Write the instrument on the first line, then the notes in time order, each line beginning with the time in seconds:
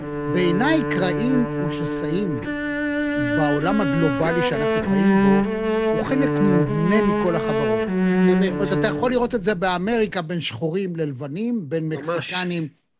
cello
0.00 D3
2.44 D4
3.61 C#4
4.27 B3
4.52 A3
4.85 G3
5.44 A3
6.06 D3
6.67 G#3
7.26 A3
7.87 F#3
8.47 D3